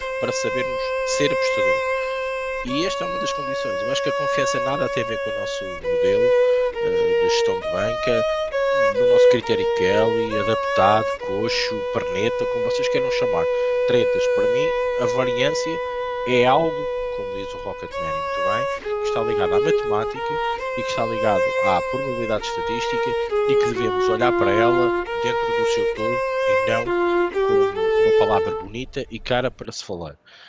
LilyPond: \new Staff \with { instrumentName = "violin" } { \time 4/4 \tempo 4 = 67 c''2. cis''4~ | cis''2~ cis''8 b'4 ais'8~ | ais'8 dis''4 cis''8 b'8 ais'4 cis''8~ | cis''8 b'2.~ b'8~ |
b'1 | cis''4 gis'4. ais'8 c''4~ | c''4 ais'4 gis'8 fis'8 f'4 | ais'4 c''4 f'8 g'8 a'4 | }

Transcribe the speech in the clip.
para sabermos ser apostadores. E esta é uma das condições. Eu acho que a confiança nada tem a ver com o nosso modelo uh, de gestão de banca, no nosso critério Kelly, adaptado, coxo, perneta, como vocês queiram chamar. Tretas. Para mim, a variância é algo como diz o Rocketman muito bem, que está ligado à matemática e que está ligado à probabilidade estatística e que devemos olhar para ela dentro do seu todo e não como uma palavra bonita e cara para se falar.